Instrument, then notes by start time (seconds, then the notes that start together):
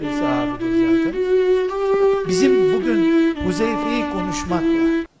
viola
0.03 D4
0.59 E4
1.12 F#4
1.68 G4
2.24 F#4
2.81 E4
3.35 D4
4.49 E4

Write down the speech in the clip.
bir sahabidir zaten. Bizim bugün Huzeyfe'yi konuşmakla